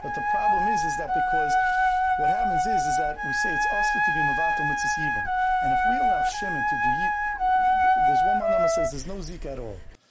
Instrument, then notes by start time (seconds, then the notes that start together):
flute
0.00 G#5
1.05 F#5
3.15 G#5
5.25 F#5
6.32 G#5
7.37 F#5
8.39 E5